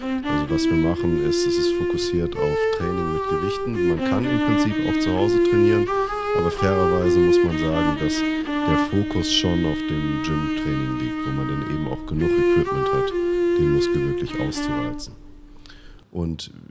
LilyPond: \new Staff \with { instrumentName = "viola" } { \time 4/4 \tempo 4 = 128 c'8 d'8 e'4 f'2~ | f'4 a'4 g'2 | f'8 c'8 d'4 dis'4 f'4~ | f'8 g'8 gis'4 g'4 f'4 |
dis'8 d'8 dis'4 d'4 dis'4~ | dis'1~ | dis'2 f'4 g'4 | f'2~ f'8 dis'8 d'4 | }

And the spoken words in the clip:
Also was wir machen ist, es ist fokussiert auf Training mit Gewichten. Man kann im Prinzip auch zu Hause trainieren, aber fairerweise muss man sagen, dass der Fokus schon auf dem Gym-Training liegt, wo man dann eben auch genug Equipment hat, den Muskel wirklich auszureizen. Und